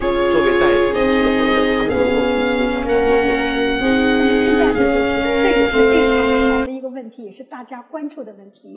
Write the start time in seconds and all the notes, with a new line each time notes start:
0.00 C#4 F4 G#4 C#5
0.92 C4 D#4 D#5
1.89 B3 C#4 F5
2.84 A#3 A#4 F#5
3.80 C4 D#4 G#4
4.74 C#4 F5
5.24 A#4
5.71 A3 C4 C5